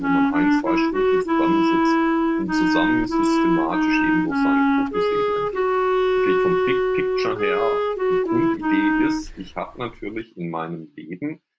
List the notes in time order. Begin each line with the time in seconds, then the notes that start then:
0.00 C#4
0.31 D4
0.63 E4
0.92 F#4
1.25 E4
2.45 D#4
3.08 E4
3.68 D#4
4.27 C#4
4.90 G#4
5.52 F#4
7.35 G#4
7.96 F#4
8.25 E4
8.59 D#4